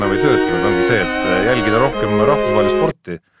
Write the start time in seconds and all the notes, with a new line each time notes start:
0.00 D#4 F#4 A#4 F#5
0.47 C#4 F4
0.96 C4 D#4 D#5
1.45 A#3 C#5
1.90 G#3 G#4 C5 D#5
2.42 F#4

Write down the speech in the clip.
enam ei töötanud, ongi see, et jälgida rohkem rahvusvahelist sporti,